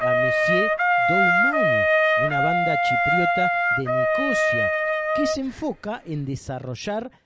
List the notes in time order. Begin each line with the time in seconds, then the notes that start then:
0.00 D#5
0.78 F5
1.52 D#5
2.30 F5
3.86 D#5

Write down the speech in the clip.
a Messier Doumani, una banda chipriota de Nicosia, que se enfoca en desarrollar